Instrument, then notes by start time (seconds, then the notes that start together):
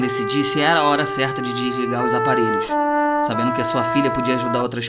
trombone
0.00 G4
1.98 A4
2.68 D4
3.32 E4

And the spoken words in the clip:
decidir se era a hora certa de desligar os aparelhos, sabendo que a sua filha podia ajudar outras